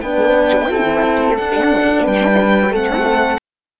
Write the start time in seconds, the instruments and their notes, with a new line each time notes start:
0.00 cello B3, horn D4, flute B4, violin G5
0.67 cello C4, horn E4, flute A4
1.35 horn D4, cello D4, violin F#5
2.04 cello G3, flute B4, violin G5
2.69 cello A3, horn C4, flute A4, violin F#5